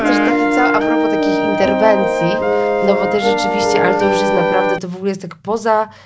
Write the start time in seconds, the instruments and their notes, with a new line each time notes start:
0.00 tuba D4, trombone F4, horn A#4, trumpet F5
0.79 tuba D#4, trombone D#4, trumpet G5
1.18 tuba D4
1.59 tuba C4, horn C5
1.98 tuba A#3
2.39 tuba G#3, trumpet F5
3.20 tuba A#3, trombone D4, horn A#4
3.61 tuba G#3
3.99 tuba G3, horn B4, trumpet G5